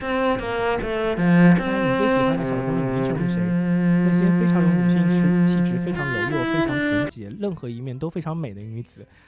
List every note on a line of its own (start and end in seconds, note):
0.00 0.39 C4
0.39 0.78 A#3
0.82 1.17 A3
1.17 1.56 F3
1.58 2.35 C4
2.35 3.14 C3
3.18 5.94 F3
5.95 6.31 F4
6.31 6.67 E4
6.67 7.07 D4